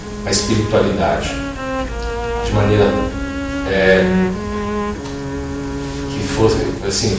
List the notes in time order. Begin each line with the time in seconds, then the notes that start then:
0.00 G#3
1.25 C#4
1.56 C4
1.88 A#3
2.49 C4
3.11 C#4
3.74 F#3
4.32 G#3
4.97 C#3